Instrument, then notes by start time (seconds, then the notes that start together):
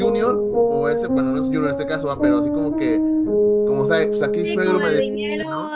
tuba
0.00 A#3
0.24 G#3
0.53 A#3
1.08 C4
1.61 C#4
2.19 D4
2.70 D#4
3.26 G#3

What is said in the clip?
junior, o ese, bueno, no es junior en este caso, ¿va? pero así como que, como, sea, pues aquí Sí, suegro como me el dinero ¿no?